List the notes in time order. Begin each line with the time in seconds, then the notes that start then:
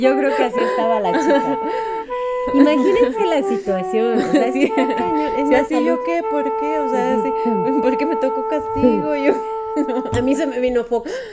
0.01 G4
0.26 A4
0.50 B4
1.02 A4
2.07 B4
3.10 A4
3.36 G4
3.61 F#4
4.66 A4
5.69 B4
6.18 A4